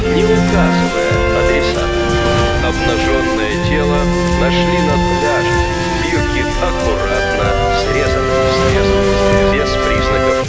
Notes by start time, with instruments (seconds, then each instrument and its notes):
0.00 cello F3, viola C4, violin A4 F5
0.46 violin A#4
0.88 cello A3, viola F4, violin C5
1.73 cello A#3, violin D5 G5
2.62 cello C4, viola E4, violin C5
3.48 cello F3, viola F4, violin A5
5.21 cello F4
5.68 cello E4
6.11 cello D4, violin D5
6.56 cello C4
6.96 cello B3, viola G4, violin G5
7.43 violin F5
7.85 cello C4, violin E5
8.28 violin C5
8.72 cello G3, violin B4 D5
9.55 cello C4, violin D5 E5
10.04 violin C5